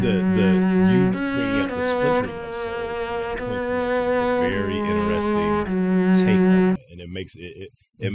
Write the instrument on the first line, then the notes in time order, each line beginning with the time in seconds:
cello
0.00 F#3
1.13 C#4
1.69 B3
2.24 A#3
3.38 B3
4.52 G#3
5.66 F#3